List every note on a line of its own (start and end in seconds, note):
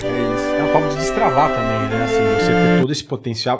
0.00 0.96 B3
0.00 0.95 D4
0.00 1.89 G4
0.00 0.95 D5
0.95 2.36 C4
0.95 1.90 C4
0.95 1.90 E5
1.89 2.37 A3
1.89 2.83 A4
1.89 2.83 F5
2.36 2.83 F3
2.36 2.83 D4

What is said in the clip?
É isso. É uma forma de destravar também, né? Assim, você ter todo esse potencial.